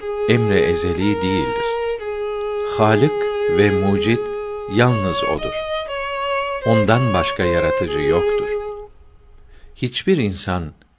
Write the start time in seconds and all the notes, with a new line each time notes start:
0.00 G#4
1.00 A#4
1.99 G#4
4.87 C#5
5.38 D#5
5.88 C#5
6.61 C5
6.88 C#5
7.39 C5
7.86 G#4